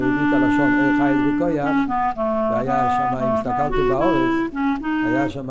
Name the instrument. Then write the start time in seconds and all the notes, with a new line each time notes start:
clarinet
0.00 D4
1.62 C#4
1.87 B3
2.15 A3
2.64 B3
3.17 A3
3.44 B3
3.69 F#4
3.97 E4
4.51 C#4
4.80 D#4